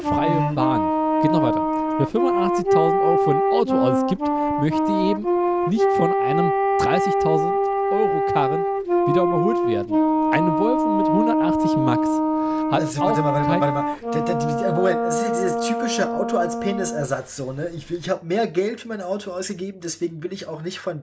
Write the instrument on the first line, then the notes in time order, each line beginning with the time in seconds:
saxophone
0.00 D4
0.53 D#4
2.11 F4
2.62 G4
3.63 C4
4.16 D4
4.66 D#4
5.19 F4
5.73 G4
8.82 F4
9.85 D#4
12.92 D4
13.98 A#3